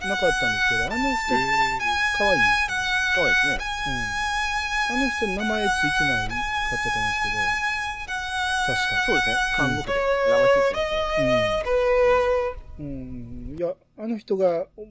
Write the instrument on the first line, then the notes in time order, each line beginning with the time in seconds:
violin
0.00 F#5
0.90 A5
1.80 G#5
2.68 F#5
3.59 G#5
5.39 F#5
6.29 G#5
8.07 F#5
9.86 C#5
10.73 D#5
11.65 B4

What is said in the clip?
なかったんですけど、あの人。可愛いですよね。かわいいですね。うん。あの人名前ついてないかったと思うんですけど、確か。そうですね。看護婦で。名前ついてないですね。うん。うん。うん。いや、あの人が、